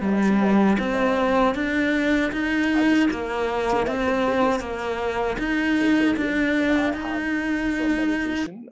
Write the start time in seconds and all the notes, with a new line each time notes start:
0.00 G3
0.78 C4
1.55 D4
2.32 D#4
3.10 A#3
3.86 C4
4.59 A#3
5.38 D#4
6.16 D4
6.93 D#4